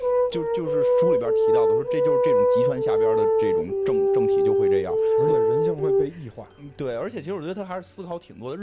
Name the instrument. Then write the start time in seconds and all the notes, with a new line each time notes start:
horn
0.00 B4
0.32 A#4
0.63 B4
1.23 A4
1.84 B4
2.75 A4
3.67 G4
4.86 A4
5.78 G4